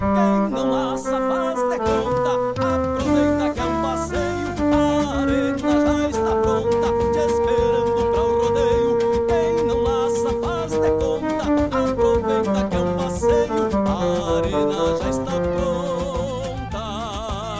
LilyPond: \new Staff \with { instrumentName = "bassoon" } { \time 4/4 \tempo 4 = 118 g4 c4 c'4 b8 a8 | b4 c'4 d'4 e'4 | f'4 d'4 cis'4 d'4 | a4 ais2.~ |
ais1~ | ais4 dis4 dis'8 d'8 c'8 ais8 | a8 g8 f4 ais8 a8 g8 f8 | e8 d8 e8 c8 f2 | }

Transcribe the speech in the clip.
Quem não laça faz de conta. Aproveita que é um passeio. A arena já está pronta, te esperando pra o rodeio. Quem não laça faz de conta. Aproveita que é um passeio. A arena já está pronta,